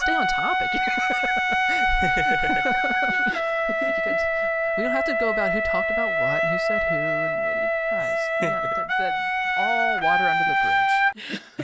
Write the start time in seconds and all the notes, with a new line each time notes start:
0.00 F#5
3.34 E5
8.89 F#5
10.01 G5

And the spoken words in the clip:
stay on topic. you could, we don't have to go about who talked about what and who said who, and it, yeah, it's, yeah, that, that all water under the bridge.